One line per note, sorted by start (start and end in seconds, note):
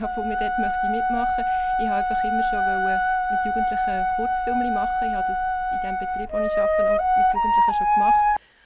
0.00 6.28 F#5
6.28 6.98 D#5
6.98 7.33 F#5
7.34 7.69 A#5
7.69 8.37 G#5